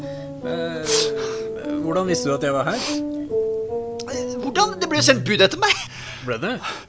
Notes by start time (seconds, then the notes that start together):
0.00 C#4
0.41 B3
0.82 A3
1.63 D4
1.84 C#4
2.06 B3
2.45 C#4
2.85 D4
3.29 A3
3.68 A#3
4.11 B3
4.54 F#3
4.95 B2